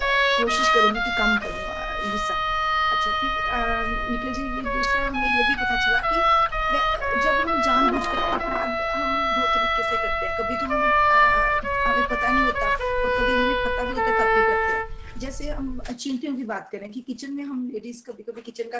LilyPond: \new Staff \with { instrumentName = "oboe" } { \time 4/4 \tempo 4 = 129 cis''4 dis''4 f''4 dis''4~ | dis''1~ | dis''2 cis''4 gis''4 | fis''4 e''4 dis''4 cis''4 |
e''4 dis''4 e''2~ | e''2. d''4~ | d''4 cis''4 d''4 cis''8 b'8~ | b'2 a'2 | }